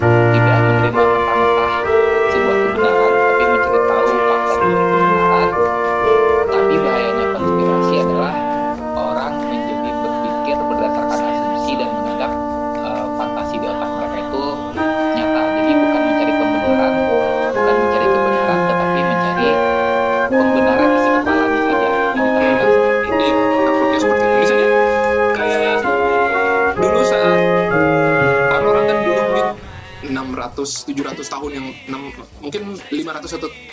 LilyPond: <<
  \new Staff \with { instrumentName = "trumpet" } { \time 4/4 \tempo 4 = 65 ais'4 d''4 e''4 f''4 | d''4 c''4 d''4 e''4 | f''1~ | f''1 |
g''2. gis''4~ | gis''4 g''4 gis''4 g''4 | gis''4 ais''4 gis''4. fis''8 | f''4 dis''4 f''4 dis''4 | }
  \new Staff \with { instrumentName = "horn" } { \time 4/4 f'4 ais'2 c''4~ | c''8 ais'4 a'8 ais'2 | a'4 ais'2.~ | ais'1~ |
ais'2 c''2~ | c''4 cis''4 c''4 ais'4 | c''4 cis''4 c''4. ais'8 | gis'8 ais'8 c''4 cis''4. c''8 | }
  \new Staff \with { instrumentName = "trombone" } { \time 4/4 d'4 f'4 g'4 f'4~ | f'2. g'4 | c'4 d'8 dis'8 d'2~ | d'1 |
dis'2. f'4~ | f'2 dis'8 f'8 g'8 f'8 | dis'8 gis'4 g'8 gis'4. dis'8 | f'8 fis'8 gis'2~ gis'8. fis'16 | }
  \new Staff \with { instrumentName = "tuba" } { \time 4/4 ais,4 ais4 a8 g8 a4 | ais4 f4 ais8 a8 g4 | f4 ais2.~ | ais1 |
dis'4 d'4 c'8 ais8 gis8 g8 | f4 ais4 c'8 d'8 dis'8 cis'8 | c'8 gis8 dis'4 gis2 | cis'4 fis8 f8 dis8 cis8 gis4 | }
>>